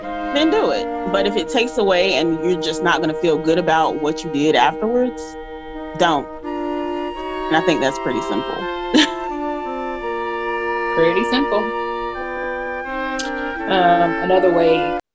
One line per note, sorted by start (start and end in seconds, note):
0.00 0.72 G#3
0.00 0.71 D#4
0.00 0.72 C5
0.00 1.45 F5
0.72 1.43 A#3
0.72 1.45 D4
0.72 7.14 A#4
1.43 5.71 D#3
1.43 6.43 D#4
1.43 6.44 G5
5.73 6.42 D#4
6.42 7.13 D4
6.42 7.14 F4
6.42 8.58 A#5
7.14 7.86 D#4
7.14 7.86 F#4
7.14 7.86 C#5
7.86 8.60 E4
7.86 8.57 G4
7.86 9.29 C5
8.59 12.87 F4
8.59 8.94 F4
8.59 10.00 A5
8.94 9.29 E4
9.29 9.63 D4
9.29 12.84 D5
9.63 9.99 C4
10.00 12.14 A#3
10.00 12.14 A#5
12.14 12.83 B3
12.14 14.28 G5
12.83 13.55 C4
12.83 13.23 D#4
12.83 13.20 C5
13.22 13.54 D4
13.22 13.58 A#4
13.54 14.29 C#4
13.54 14.25 E4
13.54 14.65 A4
14.31 15.00 D4
14.31 15.00 F4
14.31 15.00 F5
14.65 15.00 B4